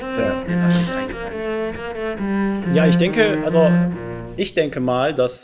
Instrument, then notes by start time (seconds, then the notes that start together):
cello
0.00 C4
0.46 F3
0.86 C4
1.11 A#3
1.31 A3
1.75 A#3
1.95 A3
2.19 G3
2.64 F3
3.06 D#3
3.49 F3
3.93 A#2